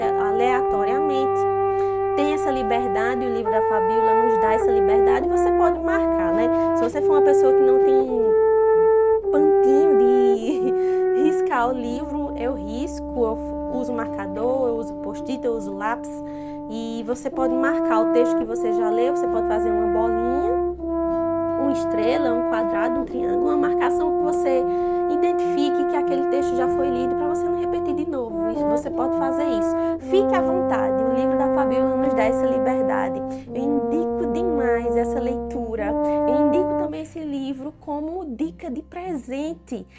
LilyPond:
\new Staff \with { instrumentName = "horn" } { \time 4/4 \tempo 4 = 52 g'2. a'4 | g'8 f'8 e'4 g'4 a'4 | g'4 fis'4 d'2~ | d'2. e'4 |
f'2 e'2 | f'1~ | f'8 e'16 d'16 e'4 c'2~ | c'4 ais2 d'4 | }